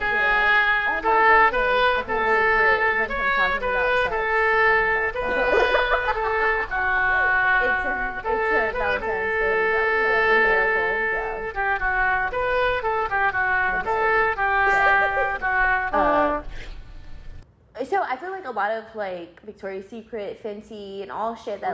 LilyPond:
\new Staff \with { instrumentName = "oboe" } { \time 4/4 \tempo 4 = 117 gis'2 a'4 b'4 | a'2 cis''4 b'4 | a'2 b'2 | a'4 fis'2. |
a'4 b'8 a'2~ a'8~ | a'2~ a'8 g'8 fis'4 | b'4 a'8 g'8 fis'4 a'4 | g'2 fis'4 d'4 | }